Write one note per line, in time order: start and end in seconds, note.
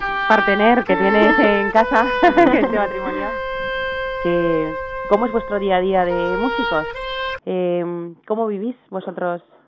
0.00 0.85 G4
0.87 1.74 A4
1.75 2.61 B4
2.61 6.09 C5
6.09 6.94 A#4
6.94 7.37 C5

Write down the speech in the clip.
partener que tienes en casa, este matrimonio, que, ¿cómo es vuestro día a día de músicos? Eh, ¿Cómo vivís vosotros